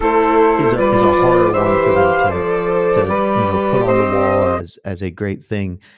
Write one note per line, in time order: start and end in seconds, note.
0.00 0.78 A3
0.00 0.77 E4
0.00 0.76 A4
0.00 0.76 C5
0.76 1.16 G3
0.76 1.54 F4
0.76 1.52 B4
0.76 1.53 D5
1.16 1.53 F3
1.52 2.29 E3
1.52 2.29 G4
1.52 3.05 C5
1.52 1.91 E5
1.94 2.30 F5
2.29 3.07 F3
2.29 3.06 A4
2.29 3.84 D5
3.06 3.83 G3
3.06 4.59 G4
3.06 3.84 B4
3.84 4.60 C4
3.84 4.60 C5
3.84 4.60 D#5